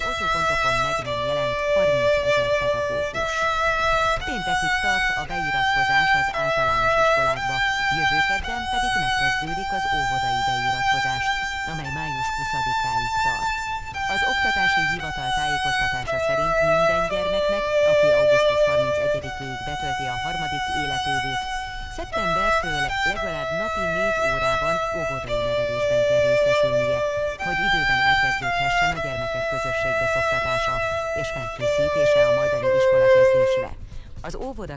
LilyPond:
\new Staff \with { instrumentName = "violin" } { \time 4/4 \tempo 4 = 57 e''4 d''2 e''4 | fis''4 g''4 e''4 g''4 | fis''4 g''2~ g''16 a''8.~ | a''4~ a''16 g''4 fis''4 e''8.~ |
e''16 d''2 fis''4.~ fis''16~ | fis''4 e''8 fis''16 g''16 e''2 | d''2 g''4 f''8 e''8~ | e''2 d''4 c''4 | }